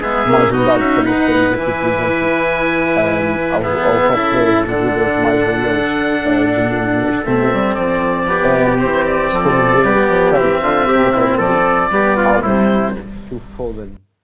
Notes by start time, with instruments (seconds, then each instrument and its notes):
0.00 bassoon G#3, cello B3, trumpet G#4, oboe E5
0.26 bassoon A#3, cello C#4
0.49 cello D#4, trumpet F#4, oboe D#5
0.55 bassoon B3
0.77 bassoon C#4, oboe E5
1.04 bassoon D#4, trumpet B4, oboe F#5
1.30 bassoon B3
1.54 bassoon E3, cello E4, oboe G#5
3.62 cello B3, trumpet G#4, oboe E5
4.13 bassoon C#3, cello E4, trumpet A4
4.65 bassoon D3, cello D4, oboe F#5
6.23 bassoon D4
7.25 bassoon A3, cello C4, oboe E5
7.52 bassoon G3
7.74 bassoon F3, oboe D5
8.27 cello B3, trumpet G4
8.78 bassoon E3, cello C4, oboe C5
9.05 oboe D5
9.31 bassoon F3, trumpet A4
9.83 bassoon G3, cello B3, trumpet G4
10.08 bassoon F3
10.33 bassoon E3, cello C4, oboe E5
10.61 bassoon D3, trumpet F4
10.86 bassoon C3, trumpet G4
11.13 trumpet E4
11.37 bassoon F3, trumpet A4, oboe D5
11.90 bassoon G3, cello B3, trumpet G4
12.16 trumpet F4
12.42 bassoon C3, cello G3, trumpet E4, oboe C5